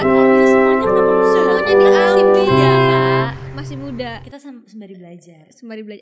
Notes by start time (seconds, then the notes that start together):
0.00 C4 G4 E5
0.80 F#3 A4 D5
1.63 G3 B3 G4
2.46 C3 E4 C5